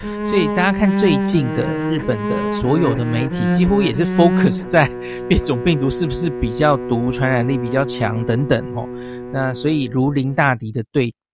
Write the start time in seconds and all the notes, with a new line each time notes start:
0.01 G#3
0.67 G3
1.32 D#3
2.01 G#3
2.64 C#3
2.97 D#3
3.30 F3
3.64 C#3
3.93 F#3
4.62 B2